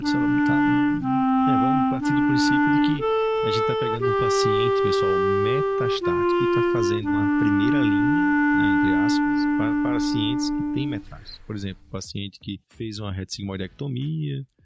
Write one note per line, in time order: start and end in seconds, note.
0.00 1.00 D4
1.00 2.00 C4
2.00 2.98 D4
2.98 3.98 A4
3.99 5.99 G4
6.00 7.00 F4
7.01 11.01 D4